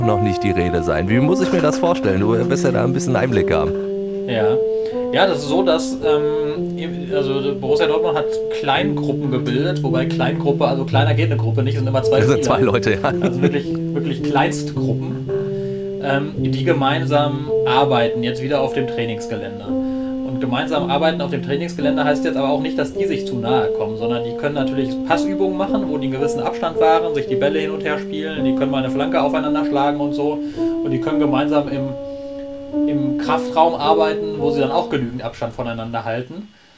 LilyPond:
\new Staff \with { instrumentName = "tuba" } { \time 4/4 \tempo 4 = 55 f'4 c'4 f4 g4 | a8 b8 c'8 a8 f8 g8 a4 | d4 e4 a,4 a8 g8 | f8 e8 d8 c8 g4 c4 |
a4 ais4 c'4 f4 | c'4 g8 a8 ais8 c'8 d'8 c'8 | ais8 a8 g4 c'4 d'4 | e'8 d'8 cis'4 d'8 b8 gis8 ais8 | }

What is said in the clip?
noch nicht die Rede sein. Wie muss ich mir das vorstellen? Du wirst ja da ein bisschen Einblick haben. Ja, ja, das ist so, dass ähm, also Borussia Dortmund hat Kleingruppen gebildet, wobei Kleingruppe, also kleiner geht eine Gruppe nicht, sind immer zwei Das sind zwei Leute, ja. Also wirklich, wirklich Kleinstgruppen, ähm, die gemeinsam arbeiten, jetzt wieder auf dem Trainingsgelände. Und gemeinsam arbeiten auf dem Trainingsgelände heißt jetzt aber auch nicht, dass die sich zu nahe kommen, sondern die können natürlich Passübungen machen, wo die einen gewissen Abstand wahren, sich die Bälle hin und her spielen, die können mal eine Flanke aufeinander schlagen und so. und die können gemeinsam im, im Kraftraum arbeiten, wo sie dann auch genügend Abstand voneinander halten.